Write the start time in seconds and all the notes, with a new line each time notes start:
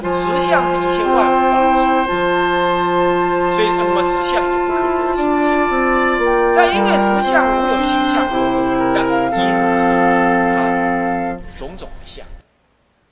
0.00 F3 F4 C5 G#5
1.03 C4 G5
1.56 E4
2.05 F3 F4 A5
4.13 F4
4.68 E4
5.16 D4 D5
5.69 C4
6.18 A#3 G5
6.72 G3 A#4
7.23 C4 C5
7.76 D4
8.29 C3 E4
8.79 A#4
9.07 F5
9.31 F3 C4 A4